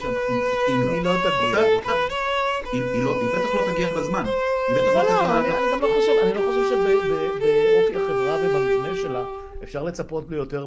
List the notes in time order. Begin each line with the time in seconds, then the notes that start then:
0.00 B4
1.04 C#5
1.55 A4
1.84 B4
2.09 C#5
2.65 B4
4.24 C5
5.28 B4
5.81 A4
6.36 G4
7.40 A4
7.93 G4